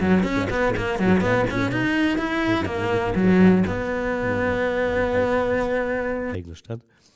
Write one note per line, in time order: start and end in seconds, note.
0.00 0.23 F#3
0.23 0.47 C#4
0.50 0.74 B3
0.76 0.99 A#3
0.99 1.20 F#3
1.20 1.45 B3
1.50 1.71 C#4
1.71 2.18 D#4
2.18 2.65 E4
2.65 3.14 A#3
3.15 3.64 F#3
3.66 6.35 B3